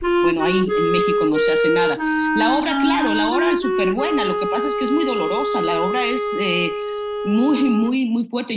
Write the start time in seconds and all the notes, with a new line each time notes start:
0.01 F4
0.36 F#4
0.66 G#4
1.31 A#4
1.96 D#4
2.66 C#4
2.98 D#4
3.30 F4
3.61 F#4
3.95 G#4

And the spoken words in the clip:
Bueno, ahí en México no se hace nada. La obra, claro, la obra es súper buena, lo que pasa es que es muy dolorosa, la obra es... Eh, muy, muy, muy fuerte.